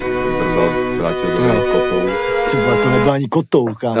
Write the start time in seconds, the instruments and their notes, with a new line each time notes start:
0.00 cello B2, viola D#4, violin F#4 B4
1.03 cello B3, viola F#4, violin B4 D#5
2.07 cello A#3, viola G#4, violin F5
2.57 cello G#3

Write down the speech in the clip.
Vrba vrátil do hry Kotoul. Ty vole, to nebyla ani kotou, kámo.